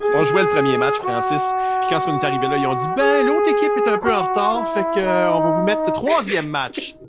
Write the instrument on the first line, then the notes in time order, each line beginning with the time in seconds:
trombone
0.00 G#4
1.02 F#4
3.00 G#4
4.05 F#4
4.54 E4
5.02 D#4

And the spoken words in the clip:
On jouait le premier match, Francis. Puis quand on est arrivé là, ils ont dit ben l'autre équipe est un peu en retard, fait que euh, on va vous mettre troisième match.